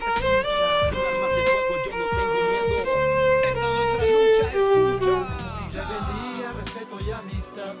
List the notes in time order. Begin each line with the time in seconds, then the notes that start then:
0.00 A#4
0.20 C5
0.43 D5
0.93 C5
1.91 A#4
2.84 C5
3.54 A#4
4.00 A4
4.52 G4
5.00 F#4